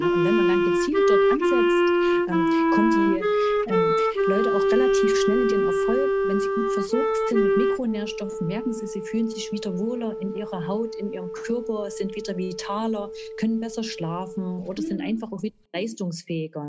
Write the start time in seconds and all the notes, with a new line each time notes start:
0.00 F4
0.92 G4
1.39 F4
2.29 E4
3.19 G#4
3.68 A4
4.15 G4
6.89 A4
7.33 G4
7.78 A4